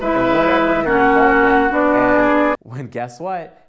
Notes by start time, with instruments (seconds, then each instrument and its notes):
0.00 bassoon G#3, clarinet E4, oboe B4, flute E5
0.84 bassoon A#3, clarinet C#4, oboe F#4, flute F#5
1.69 bassoon B3, clarinet D4, flute D5
2.14 oboe G#4